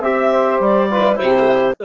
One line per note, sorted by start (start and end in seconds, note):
0.00 0.58 C4
0.00 0.90 G4
0.00 0.59 E5
0.00 0.31 E5
0.31 0.89 C5
0.59 1.18 G3
0.59 1.15 D5
0.90 1.15 F4
0.90 1.19 B4
1.15 1.73 E4
1.15 1.74 G4
1.15 1.73 C5
1.21 1.74 C3